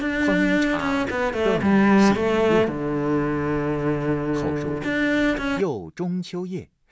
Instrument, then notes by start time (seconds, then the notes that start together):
cello
0.00 D4
0.80 C#4
1.10 B3
1.33 A3
1.62 G3
2.15 A3
2.67 D3
4.84 D4
5.37 C#4